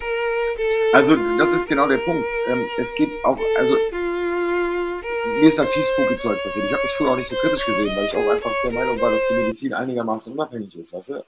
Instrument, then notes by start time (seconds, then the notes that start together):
violin
0.00 A#4
0.57 A4
1.14 F4
1.66 A#4
3.37 A4
3.92 F4
5.02 A#4
5.61 C5
6.17 C#5
7.30 C5
7.57 C#5
7.84 D#5
8.14 G#4
8.41 C#5
8.70 A#4
8.96 C5